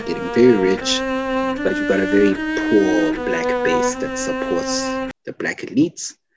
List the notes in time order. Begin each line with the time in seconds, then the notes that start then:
0.00 A#3
0.80 C4
1.56 D4
2.35 D#4
3.16 B3
3.92 C4